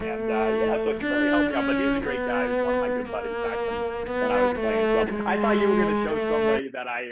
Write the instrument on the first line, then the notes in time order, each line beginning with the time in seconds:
cello
0.00 A3
1.00 D4
1.50 C#4
2.04 B3
3.05 A#3
4.07 B3
4.55 A3
5.10 G#3
6.08 A3